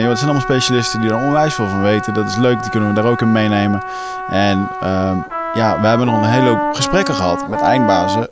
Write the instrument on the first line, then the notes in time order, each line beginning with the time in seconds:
trombone
0.01 F#4
5.30 E4
6.06 D4
6.76 C#4
7.53 D4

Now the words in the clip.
Joh, dat zijn allemaal specialisten die er onwijs veel van weten. Dat is leuk, die kunnen we daar ook in meenemen. En ehm, ja, we hebben nog een hele hoop gesprekken gehad met eindbazen